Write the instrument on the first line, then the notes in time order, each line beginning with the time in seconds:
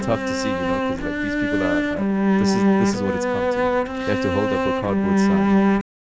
cello
0.00 C4
1.00 D4
1.97 G3
2.93 B3
3.86 C4
4.86 G3